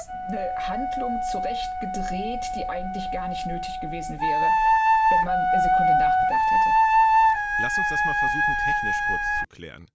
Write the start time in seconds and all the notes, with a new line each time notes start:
0.00 F#5
4.19 A5
5.25 F#5
6.30 A5
7.34 G#5